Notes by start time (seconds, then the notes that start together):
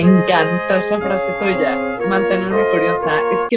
0.00 G#3 G#4 C5 D#5
1.00 C#4 C#5 F5
1.52 C4
1.96 A#3 F4 A#4 C#5
2.49 A3 F4 C5 D#5
2.99 A#3 A#4 C#5